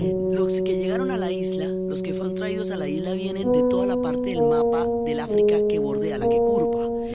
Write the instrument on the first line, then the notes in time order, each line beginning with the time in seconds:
tuba
0.00 F#3
3.43 B3
4.35 A#3
5.27 G#3
6.21 A#3